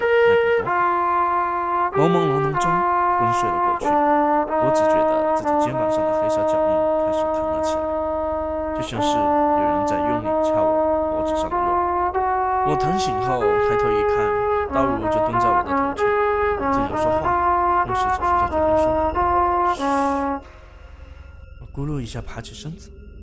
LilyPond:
\new Staff \with { instrumentName = "trombone" } { \time 4/4 \tempo 4 = 94 ais'4 f'2 g'4 | f'2 d'4 dis'4~ | dis'8 d'8 dis'2.~ | dis'2 d'2 |
dis'2 f'4 fis'4~ | fis'4 gis'2 cis'8 dis'8 | f'8 cis'8 gis'4 cis'8 dis'8 f'4 | fis'8 f'8 dis'4 f'4 cis'4 | }